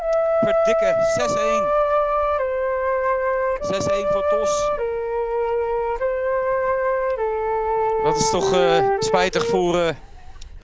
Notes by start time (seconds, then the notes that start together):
0.00 E5
1.19 D5
2.38 C5
3.58 D5
4.77 A#4
5.99 C5
7.17 A4
8.38 G4
8.97 A4
9.32 A#4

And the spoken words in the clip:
Verdikke, 6-1. 6-1 voor Tos. Dat is toch uh, spijtig voor, uh,